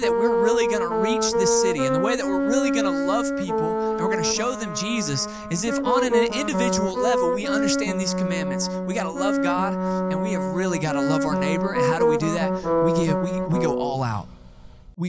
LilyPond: \new Staff \with { instrumentName = "bassoon" } { \time 4/4 \tempo 4 = 138 ais2 a4 ais4 | c'4 cis'2. | a2 gis2~ | gis4 cis'8 b8 ais8 gis8 fis4 |
b4 cis'4 fis2~ | fis4 cis'4 fis2~ | fis4 cis'4 fis4 b8 ais8 | gis8 fis8 e4 fis4 b,4 | }